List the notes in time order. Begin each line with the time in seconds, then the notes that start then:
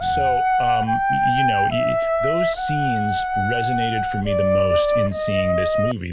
0.00 F#5
0.86 G5
1.70 E5
2.55 F#5
4.24 D5
5.10 D#5